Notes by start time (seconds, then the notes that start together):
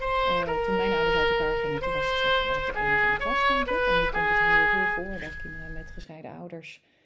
0.00 C5
0.46 A#4
1.81 C5
2.74 G#4
3.20 C#5
3.66 B4
4.13 G#4